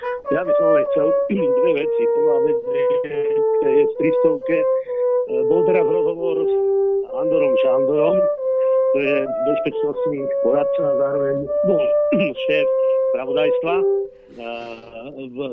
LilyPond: \new Staff \with { instrumentName = "horn" } { \time 4/4 \tempo 4 = 136 b'8 cis''8 d''4 cis''4 b'4 | ais'2 b'4 a'4~ | a'4 b'4 c''4 b'4 | a'2 g'2 |
c''2 d''4 c''4~ | c''8 d''8 e''4 a'8 b'8 cis''4~ | cis''2 d''2 | c''2 b'4 g'4 | }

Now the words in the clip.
Ja by som len chcel dve veci. Prvá vec je k tej S-300. Bol teraz rozhovor s Andorom Šandorom, to je bezpečnostný poradca a zároveň bol šéf spravodajstva eh, v